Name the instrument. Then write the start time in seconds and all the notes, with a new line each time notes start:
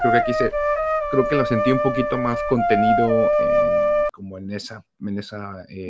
flute
0.00 F5
0.22 D#5
0.51 D5
0.76 D#5
1.00 D5
2.55 F5
3.07 D5